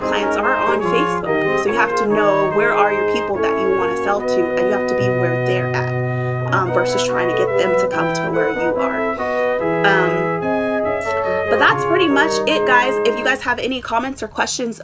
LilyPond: <<
  \new Staff \with { instrumentName = "trumpet" } { \time 4/4 \tempo 4 = 144 gis'8 ais'8 c''4 cis''4 dis''4 | cis''8 c''8 cis''4 c''2 | cis''2 dis''2~ | dis''1 |
fis''4 dis''4 e''4 g''4 | fis''4 e''4 dis''4 e''4~ | e''4 gis''4 e''4 dis''4 | cis''2 c''2 | }
  \new Staff \with { instrumentName = "horn" } { \time 4/4 dis'4 gis'2 g'4 | f'8 gis'4 g'8 gis'2 | e'4 fis'2.~ | fis'1 |
b'1 | c''8 b'4 a'8 b'2~ | b'4 dis''4. cis''4 c''8 | gis'4 ais'4 gis'2 | }
  \new Staff \with { instrumentName = "trombone" } { \time 4/4 c'8 cis'8 dis'4 f'4 ais8 c'8 | cis'8 f'8 dis'2. | cis'2 b2~ | b2.~ b8 cis'8 |
dis'8 e'8 fis'4 b4 e'4~ | e'8 dis'8 e'4 fis'4 gis'4~ | gis'2~ gis'8 a'4 gis'16 fis'16 | f'4 dis'2. | }
  \new Staff \with { instrumentName = "tuba" } { \time 4/4 gis4. g8 f4 dis8 gis8 | ais4 dis4 gis2 | a4 ais4 b2 | b,1 |
b4. a8 g8 fis8 e4 | a8 b8 c'4 b4 e4~ | e4 c'4 cis'8 a8 fis8 gis8 | cis4 g4 gis2 | }
>>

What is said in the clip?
clients are on Facebook. So you have to know where are your people that you want to sell to, and you have to be where they're at um, versus trying to get them to come to where you are. Um, but that's pretty much it, guys. If you guys have any comments or questions,